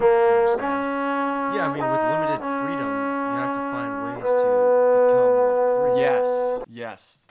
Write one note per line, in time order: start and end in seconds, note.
0.00 0.58 A#3
0.58 1.78 C#4
1.80 2.40 D#4
2.40 4.20 C#4
4.20 6.60 B3